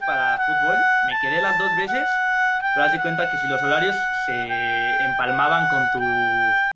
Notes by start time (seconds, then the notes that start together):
0.00 G5
0.37 F#5
1.10 A5
1.86 F#5
2.60 G5
2.97 F#5
4.47 G5
5.25 F#5
5.98 G5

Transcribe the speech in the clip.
para fútbol, me quedé las dos veces, pero haz de cuenta que si los horarios se empalmaban con, tu,